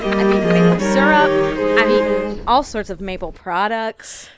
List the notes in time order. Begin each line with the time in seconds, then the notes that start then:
0.00 G3 A#3 G4 D#5
0.42 F3 G#4
0.78 G3 D#4 A#4 C#5
1.17 D#3 G4
1.55 G#3 G#4 C5